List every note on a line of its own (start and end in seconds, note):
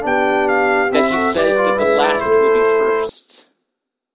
0.00 0.91 B3
0.00 0.88 D4
0.00 1.13 G4
0.00 0.48 G5
0.48 0.91 F5
0.91 1.35 C4
0.91 1.11 E4
0.91 1.35 E5
1.11 1.33 F#4
1.11 1.35 A4
1.35 1.77 G3
1.35 1.57 G4
1.35 2.22 B4
1.35 1.78 D5
1.57 1.76 F4
1.76 2.21 G#3
1.76 3.08 E4
1.76 2.00 E5
2.02 2.20 D5
2.20 3.09 A3
2.20 3.09 A4
2.20 3.08 C5